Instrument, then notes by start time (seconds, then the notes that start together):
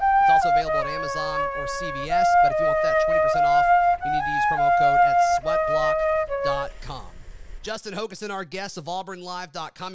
flute
0.00 G5
0.41 F5
0.65 D#5
0.81 C#5
2.08 F5
2.49 D#5
3.33 F5
4.00 F#5
4.19 G#5
4.56 F5
5.43 D#5
6.27 C#5